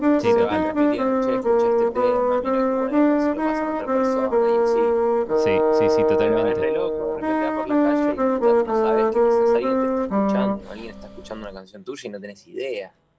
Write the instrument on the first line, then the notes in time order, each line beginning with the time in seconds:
bassoon
0.00 D4
0.22 A#3
0.50 D#4
0.74 D4
0.96 C4
1.43 A#3
1.94 B3
2.43 C4
2.90 D4
3.36 D#4
3.86 C4
4.30 A#3
5.27 D#3
7.20 D#4
7.68 D4
8.16 C4
8.40 A#3
8.66 A3
9.12 A#3
9.60 C4
10.10 G3